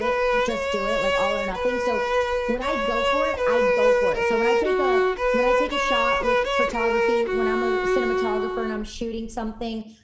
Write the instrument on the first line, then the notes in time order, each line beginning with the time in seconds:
violin
0.00 B4
0.48 C#5
1.54 B4
2.61 C#5
3.36 B4
4.14 A#4
4.64 F#4
5.17 B4
5.71 C#5
6.22 B4
6.44 C#5
6.73 A#4
7.26 F#4